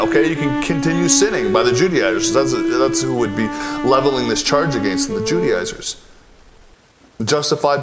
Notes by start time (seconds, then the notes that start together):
0.00 E4
0.35 D4
0.66 C#4
1.27 F#4
1.91 E4
3.17 D4
4.46 C#4
5.08 A3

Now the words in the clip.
okay? You can continue sinning by the Judaizers. That's, that's who would be leveling this charge against them, the Judaizers. Justified